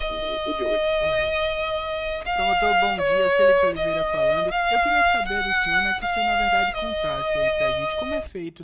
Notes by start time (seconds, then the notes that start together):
0.00 D#5
2.25 F5
2.98 C#5
3.76 D#5
4.51 F5
5.25 F#5
6.01 F5
6.74 D#5